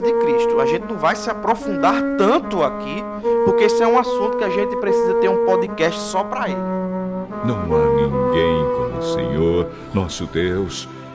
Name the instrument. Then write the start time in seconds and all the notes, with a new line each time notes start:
bassoon
0.00 A#3
0.78 G#3
1.58 C#4
2.41 G#3
3.22 A#3
4.02 B3
4.85 A#3
5.65 G#3
6.45 F#3
7.29 G#3
7.68 A#3
8.09 B3
8.89 E3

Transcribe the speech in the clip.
de Cristo. A gente não vai se aprofundar tanto aqui, porque esse é um assunto que a gente precisa ter um podcast só para ele. Não há ninguém como o Senhor, nosso Deus,